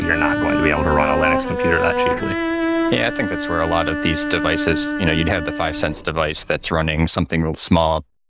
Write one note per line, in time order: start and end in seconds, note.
0.00 0.72 D4
0.72 1.43 C4
1.43 2.18 B3
2.19 2.93 E4
2.95 5.91 D4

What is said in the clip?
You're not going to be able to run a Linux computer that cheaply. Yeah, I think that's where a lot of these devices, you know, you'd have the five cents device that's running something real small